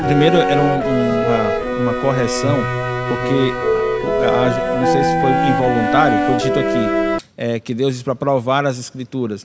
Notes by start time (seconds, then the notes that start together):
0.00 F#3 C#4 A#4 F#5
0.79 G#3 G#4 B4 E5
1.22 A#3
1.58 B3 F#4 D#5
2.43 B2
3.21 B3
3.61 A3
4.01 G#3 B3 E5
4.43 F#3
4.79 E3 G5
5.23 C#4
5.60 B3 D4 F#5
6.39 G3 E4 E5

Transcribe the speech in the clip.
Primeiro era um, uma, uma correção, porque a, a, não sei se foi involuntário, foi dito aqui é, que Deus diz para provar as escrituras.